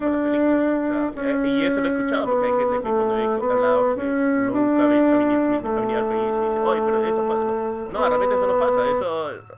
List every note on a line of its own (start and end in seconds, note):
0.00 1.12 D4
1.15 2.24 C#4
2.24 2.80 B3
2.83 3.40 A3
3.40 3.96 B3
3.96 4.52 C#4
4.52 5.62 D4
5.62 7.89 A3
7.95 9.03 B3